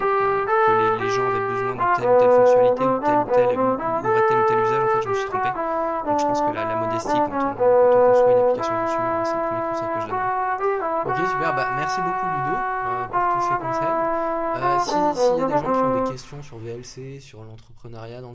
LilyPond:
\new Staff \with { instrumentName = "trombone" } { \time 4/4 \tempo 4 = 119 g'4 a'4 g'4. f'8 | b4. c'8 d'8 b8 c'8 e'8 | a'2 g'8 fis'8 e'4 | d'4 e'4 d'8 cis'8 b4~ |
b4 e'2. | fis'4 g'8 e'8 fis'2~ | fis'2 f'4 e'4~ | e'4 f'8 d'8 b8 c'16 d'16 c'4 | }